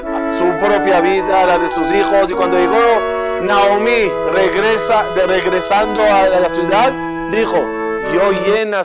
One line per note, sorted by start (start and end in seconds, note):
0.00 0.58 C#4
0.00 0.58 E4
0.00 1.16 A4
0.00 0.57 E5
0.57 0.86 D4
0.57 1.14 D4
0.57 0.86 F#5
0.86 1.15 E4
0.86 1.14 G5
1.14 1.71 D#4
1.14 1.74 F#4
1.14 2.27 B4
1.14 1.70 A5
1.70 2.28 E4
1.70 2.30 E4
1.70 2.28 G5
2.27 3.45 A#3
2.27 2.87 C#4
2.27 3.41 C#5
2.34 2.86 F#5
2.86 4.00 F#4
2.86 3.42 E5
3.42 4.01 B3
3.42 7.43 B4
3.42 3.99 D#5
4.00 5.15 E3
4.00 5.71 G#4
4.00 5.73 E5
5.16 5.73 E4
5.73 6.30 B3
5.73 6.31 D#4
5.73 6.28 F#5
6.28 7.43 E3
6.28 8.00 E4
6.28 7.41 G#5
7.41 8.00 A3
7.41 8.59 A4
7.41 7.99 C#5
8.00 8.29 G#3
8.00 8.57 F#4
8.00 8.58 D5
8.29 8.58 F#3